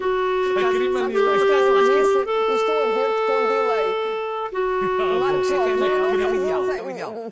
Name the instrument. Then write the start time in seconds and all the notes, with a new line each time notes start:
clarinet
0.00 F#4
1.12 G4
2.24 A4
4.51 F#4